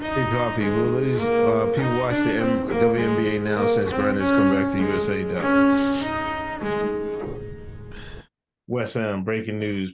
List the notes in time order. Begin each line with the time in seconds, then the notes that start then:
0.00 D#4
0.60 G#3
1.18 A#3
1.80 D#4
2.09 D4
2.38 C4
2.71 A#3
2.97 G#3
3.56 A#3
3.91 C4
4.18 C#4
4.79 G#3
5.42 C#4
6.01 D#4
6.61 G#3